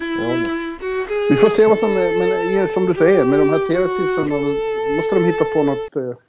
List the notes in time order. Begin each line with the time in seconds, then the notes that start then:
0.00 E4
0.80 F#4
1.08 G#4
1.59 A4
2.95 G4
3.73 F#4
4.29 A4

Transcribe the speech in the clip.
Jag håller med. Vi får se vad som är, men i- som du säger, med de här tv-siffrorna då måste de hitta på något eh,